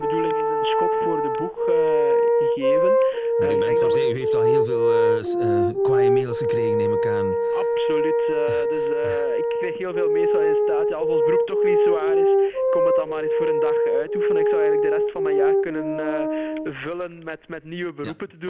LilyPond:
\new Staff \with { instrumentName = "horn" } { \time 4/4 \tempo 4 = 115 a'2. ais'4~ | ais'4 c''4 ais'2 | a'4 ais'4 f'4 g'4 | ais'1~ |
ais'2. gis'4~ | gis'4 ais'4 gis'4 g'4 | c''4 ais'2 gis'4~ | gis'4 g'4 dis'2 | }